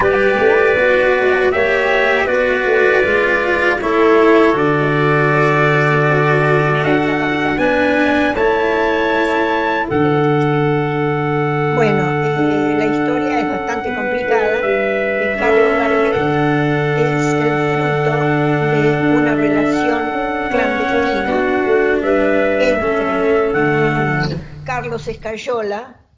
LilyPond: <<
  \new Staff \with { instrumentName = "trumpet" } { \time 4/4 \tempo 4 = 79 d''2 e''4 d''4~ | d''4 cis''4 d''2~ | d''4 fis''4 gis''4 a''4~ | a''4 fis''2.~ |
fis''2.~ fis''16 e''8.~ | e''4~ e''16 fis''2~ fis''8.~ | fis''4. e''8 fis''2~ | fis''4 e''2 fis''4 | }
  \new Staff \with { instrumentName = "clarinet" } { \time 4/4 b'2 cis''4 b'4~ | b'4 a'2.~ | a'2 b'4 cis''4~ | cis''4 a'2.~ |
a'2~ a'16 b'4.~ b'16~ | b'16 a'2.~ a'8.~ | a'2. cis''4 | fis'4 b'4 a'2 | }
  \new Staff \with { instrumentName = "cello" } { \time 4/4 g'4 fis'4 g'4 fis'4 | f'4 e'4 fis'2~ | fis'2 d'4 e'4~ | e'4 d'2.~ |
d'1~ | d'16 cis'4 d'2~ d'8.~ | d'2. cis'4 | d'2 cis'4 a4 | }
  \new Staff \with { instrumentName = "tuba" } { \time 4/4 g8 a8 b4 ais4 b8 a8 | gis4 a4 d2~ | d4 d'4 b4 a4~ | a4 d2.~ |
d16 d'4. cis'8 b8 a8 g8.~ | g16 a4 d2~ d8.~ | d4 d'4. cis'8 b8 ais8 | b8 a8 g4 a4 d4 | }
>>